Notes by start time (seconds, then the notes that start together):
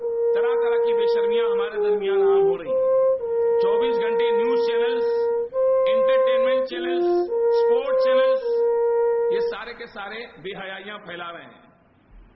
0.00 A#4
1.72 G#4
1.98 G4
2.65 C5
3.19 A#4
5.52 C5
6.71 F4
7.28 A#4
7.83 C5
8.41 A#4